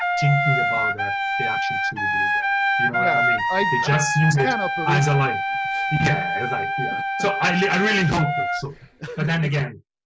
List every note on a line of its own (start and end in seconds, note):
0.00 0.96 F5
0.97 1.93 G5
1.95 2.42 G#5
2.42 2.90 G5
2.93 3.38 F5
3.38 3.86 A#5
3.86 4.34 G#5
4.36 8.16 G5
8.16 8.64 F5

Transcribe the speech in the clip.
thinking about that, they actually truly believe that. You know what yeah, I mean? I, They just use it cannot believe. as a like, yeah, it's like, yeah. So I, I really hope so. But then again,